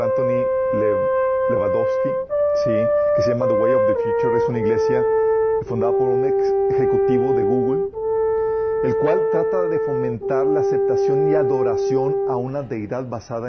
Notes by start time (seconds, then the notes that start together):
0.00 C5
2.29 D5
3.40 C5
3.95 A#4
4.52 A4
5.66 G4
7.92 A4
10.21 G4